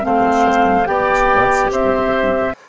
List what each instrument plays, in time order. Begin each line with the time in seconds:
0.00 bassoon A3, clarinet C4, oboe C5, flute F5
0.85 bassoon B3, clarinet G4, oboe D5, flute G5
1.71 bassoon C4, oboe C5, flute E5